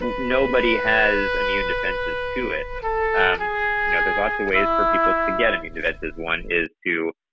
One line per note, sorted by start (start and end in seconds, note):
0.00 2.82 B4
2.82 3.38 A4
3.38 4.51 G#4
4.52 5.66 E4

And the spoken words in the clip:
nobody has immune defenses to it. Um, you know, there's lots of ways for people to get immune defenses. One is to